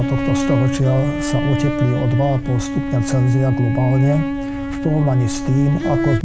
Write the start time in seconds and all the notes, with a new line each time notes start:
0.00 C#4
0.84 D4
2.43 C#4
5.80 E4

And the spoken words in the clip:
tohto storočia sa oteplí o 2,5 stupňa Celzia globálne v porovnaní s tým, ako